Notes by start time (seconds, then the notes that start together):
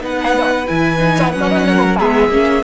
0.00 B3 D#4 B4 F#5
0.67 E3 E4 G#5
0.98 D#4
1.31 F#3 C#4 F#5
1.67 A#4
1.99 G#3 B3 G#4 E5
2.28 A#3 C#4